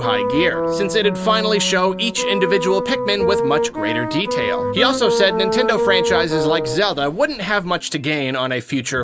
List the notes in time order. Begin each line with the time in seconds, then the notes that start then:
0.00 B3
0.49 E3
1.01 F#3
2.14 B3
3.17 A#3
3.74 D#4
4.24 B3
4.75 C4
5.01 A#3
5.27 A3
5.74 A#3
6.28 D#3